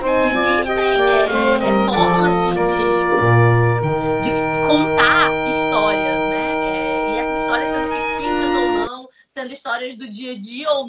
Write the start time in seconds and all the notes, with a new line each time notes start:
0.00 C4 D#4 C5 G#5
0.33 F4 D5
0.65 G4 D#5 G5
0.95 A#3 D5
1.27 A3 C4 C5 F5
1.59 G3 A#4 D#5
1.90 F3 F4 A4 D5
2.23 D#5
2.55 A#3 A#4 D5
3.20 A#2
3.81 D#3 D#4 G5
7.61 D#4
7.90 G#5
8.22 D4 F4 A#5